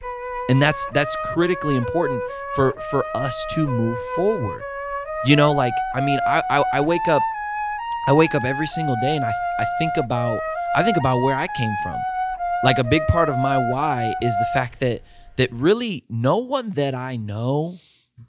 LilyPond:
\new Staff \with { instrumentName = "flute" } { \time 4/4 \tempo 4 = 131 b'4. cis''8 dis''4 cis''4 | b'4 cis''4 dis''2 | b'2 cis''4 dis''8 e''8 | fis''4 f''4 fis''4 a''4 |
gis''4 ais''4 gis''4 fis''4 | f''2 dis''4 f''4 | ais''4 gis''4 fis''4 f''4 | dis''4 f''4 fis''4 f''4 | }